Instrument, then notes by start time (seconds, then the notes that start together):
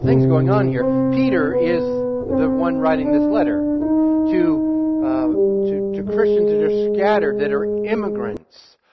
tuba
0.02 C3
0.77 C4
1.50 B3
2.28 C4
3.04 D4
3.80 D#4
5.32 G3
6.05 G#3